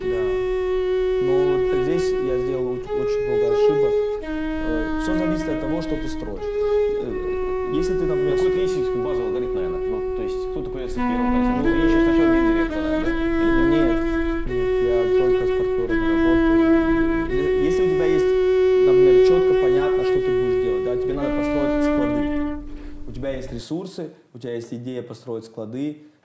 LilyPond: \new Staff \with { instrumentName = "viola" } { \time 4/4 \tempo 4 = 85 fis'1 | gis'2 dis'2~ | dis'4 gis'4 fis'2~ | fis'2.~ fis'8 b8~ |
b8 e'4. dis'8 e'4.~ | e'8 fis'2 e'4.~ | e'8 fis'2.~ fis'8~ | fis'2 d'2 | }